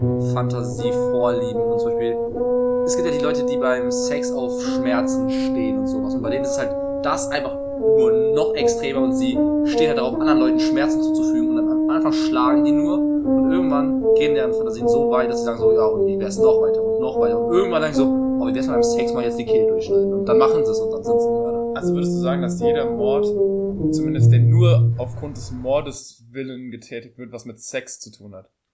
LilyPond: \new Staff \with { instrumentName = "tuba" } { \time 4/4 \tempo 4 = 77 b,4 b4 ais4 b4~ | b2 c'2 | cis'2 a4 ais8 c'8 | d'8 ais8 dis'2. |
d'4 c'4 a4 ais4 | a8 g8 a4 ais4 c'4 | ais4 a8 g8 a4 ais4 | f4 ais8 gis8 g8 dis8 ais,4 | }